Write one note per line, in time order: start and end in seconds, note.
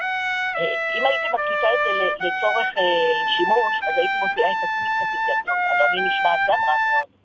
0.00 0.54 F#5
0.54 1.35 E5
1.36 2.17 D5
2.19 2.73 F#5
2.75 3.81 A5
3.81 4.35 G5
4.36 5.44 A5
5.46 5.96 F5
5.96 6.50 G5
6.51 7.03 A5